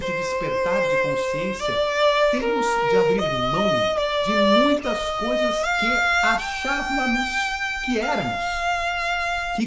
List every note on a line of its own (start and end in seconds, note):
0.01 1.59 C5
1.59 2.39 D5
2.40 3.18 A#4
3.18 3.97 D#5
3.97 4.77 D5
4.83 5.63 D#5
5.63 6.38 F5
6.38 7.98 G5
8.02 9.60 F5